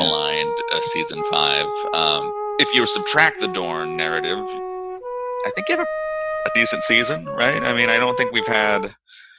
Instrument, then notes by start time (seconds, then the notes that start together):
saxophone
0.00 A#4
1.11 G#4
3.32 F#4
5.00 B4
5.53 D#5
7.22 C#5
7.76 B4
8.31 A4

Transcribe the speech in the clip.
maligned uh, season five. Um if you subtract the Dorne narrative, I think you have a, a decent season, right? I mean I don't think we've had